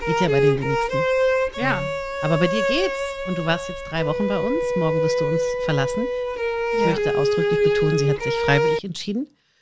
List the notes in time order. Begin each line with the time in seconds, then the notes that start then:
0.00 A#4
0.27 G#4
0.61 A#4
0.89 C5
1.53 C#5
3.95 B4
6.36 A#4
6.96 G#4
8.19 A#4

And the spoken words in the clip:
Geht ja bei den wenigsten. Ja. Aber bei dir geht's. Und du warst jetzt drei Wochen bei uns. Morgen wirst du uns verlassen. Ich ja. möchte ausdrücklich betonen, sie hat sich freiwillig entschieden.